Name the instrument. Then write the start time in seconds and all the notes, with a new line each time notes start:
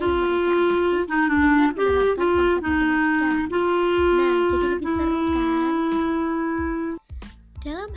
clarinet
0.00 F4
1.08 D#4
1.28 D4
1.76 G4
2.17 F4
2.60 D#4
3.50 F4
4.82 E4